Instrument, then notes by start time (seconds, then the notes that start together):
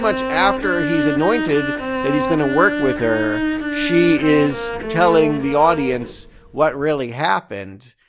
cello
0.00 C4
0.60 D4
1.19 D#4
1.52 D4
1.79 C4
2.38 D4
3.00 D#4
3.60 D4
4.21 C4
4.50 A#3
4.82 A3
5.40 A#3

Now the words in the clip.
much after he's anointed that he's going to work with her, she is telling the audience what really happened.